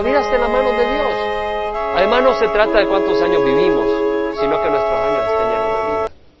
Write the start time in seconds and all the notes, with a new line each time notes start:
0.00 G#3 G#4 C5 D#5
1.72 C#4 C#5 E5
2.59 E4 G#4 C#5
4.32 G#4 C#5 E5
5.25 A4